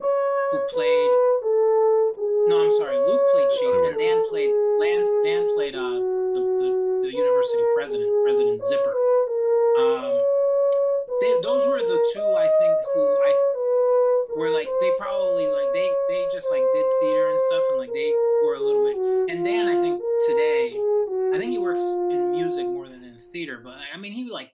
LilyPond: \new Staff \with { instrumentName = "horn" } { \time 4/4 \tempo 4 = 84 cis''4 b'4 a'4 gis'4 | cis''4 b'8 a'8 gis'2 | fis'2 b'8 ais'8 gis'4 | cis''8 b'8 ais'4 cis''4. b'8 |
cis''8 ais'8 dis''4 cis''4 b'4 | ais'8 c''8 cis''2 c''4~ | c''4 ais'4 gis'8 fis'8 f'4 | ais'4 gis'8 fis'8 f'2 | }